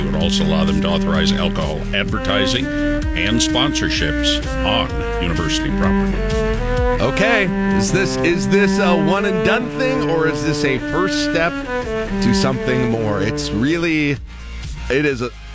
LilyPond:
\new Staff \with { instrumentName = "cello" } { \time 4/4 \tempo 4 = 139 g1~ | g4 c'4 d'4 dis'4~ | dis'4~ dis'16 d'4 c'4 ais8.~ | ais16 dis'4 g4 a4 b8.~ |
b16 c'4 g4 c4 g8.~ | g4~ g16 a4 d4.~ d16~ | d4 d'4. cis'8 b8 a8 | g4 a4 d2 | }